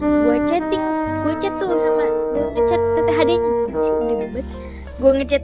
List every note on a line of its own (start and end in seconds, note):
0.00 0.57 D4
0.58 1.66 D#4
1.66 2.51 D#3
2.54 3.67 A#3
3.71 4.28 D#3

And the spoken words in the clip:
gue chatting gue chat tuh sama gue ngechat TTHD nya gimana sih? Beli banget. Gue ngechat